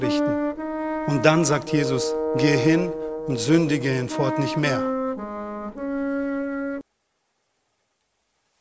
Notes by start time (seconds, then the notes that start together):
0.00 D4
0.56 D#4
1.64 D#3
4.08 D#4
4.62 C4
5.16 G#3
5.75 C#4